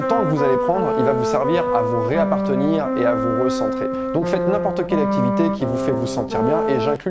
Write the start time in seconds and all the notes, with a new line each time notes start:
0.00 C4
0.35 B3
0.73 A3
1.40 B3
2.12 G3
2.82 C4
4.20 F3
4.88 G3
5.58 C3
6.29 A3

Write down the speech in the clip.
temps que vous allez prendre, il va vous servir à vous réappartenir et à vous recentrer. Donc faites n'importe quelle activité qui vous fait vous sentir bien et j'inclus